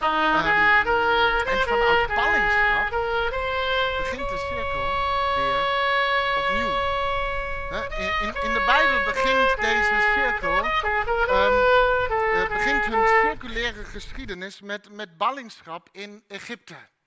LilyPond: \new Staff \with { instrumentName = "oboe" } { \time 4/4 \tempo 4 = 144 dis'4 gis'4 ais'4. c''8 | ais'4 gis'2 ais'4 | c''2 cis''2~ | cis''1~ |
cis''2. dis''4 | cis''2 c''4 gis'4~ | gis'4 cis''8 dis''8 gis'8 ais'8 b'4~ | b'4 a'4 gis'4 a'4 | }